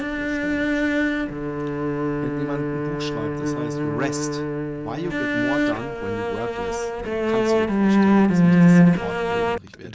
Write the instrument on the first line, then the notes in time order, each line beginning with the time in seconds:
cello
0.00 D4
1.29 D3
5.10 D4
5.76 A#3
7.04 A3
7.68 G3
8.29 F3
8.96 A#3